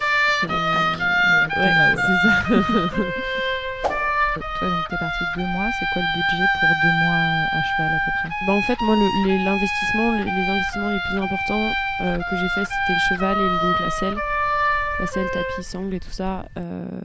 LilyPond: \new Staff \with { instrumentName = "oboe" } { \time 4/4 \tempo 4 = 123 d''4 dis''4 f''4 g''4 | f''4 dis''4 c''2 | d''4 dis''4 f''4 g''4~ | g''1~ |
g''4 gis''4 ais''4 gis''4~ | gis''4 g''4 f''4 g''4~ | g''4 f''4 g''4 dis''4~ | dis''4 d''2 c''4 | }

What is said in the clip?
C'est les hacks, les hacks de Mao. C'est ça. Euh, toi, donc, tu es parti deux mois. C'est quoi le budget pour deux mois euh, à cheval à peu près? Bah, En fait, moi, l'investissement, les, les, investissements les plus importants euh, que j'ai fait, c'était le cheval et donc la selle. La selle, tapis, sangle et tout ça.